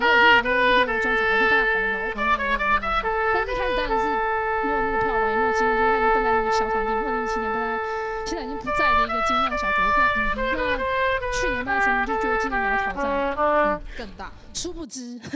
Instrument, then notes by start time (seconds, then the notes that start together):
oboe
0.00 A#4
0.44 B4
0.86 A4
2.17 D5
2.38 C#5
2.58 D5
2.81 E5
3.03 A4
3.47 B4
3.88 A4
8.66 D5
9.08 E5
9.50 D5
10.36 C5
10.56 B4
10.77 C5
11.20 B4
11.66 G4
12.07 A4
12.50 G4
12.94 C#4
13.35 D4